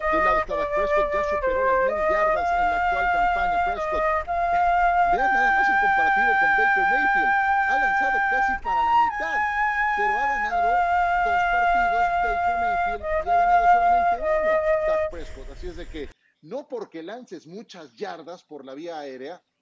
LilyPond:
\new Staff \with { instrumentName = "flute" } { \time 4/4 \tempo 4 = 127 dis''4 d''2 c''4 | dis''4 f''2. | dis''4 f''2 g''4~ | g''1~ |
g''2~ g''16 ais''4 gis''8.~ | gis''2~ gis''16 f''4.~ f''16~ | f''2.~ f''8 dis''8 | f''2 dis''2 | }